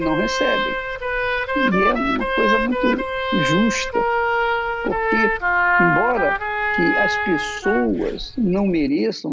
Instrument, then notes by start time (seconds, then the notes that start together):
oboe
0.00 C5
1.00 B4
1.47 C5
1.71 D5
1.94 E5
2.19 C5
2.71 B4
2.97 C5
3.93 A#4
4.90 A4
5.40 F4
6.15 G4
6.39 G#4
7.62 F#4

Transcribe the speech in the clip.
não recebem. E é uma coisa muito justa, porque, embora que as pessoas não mereçam,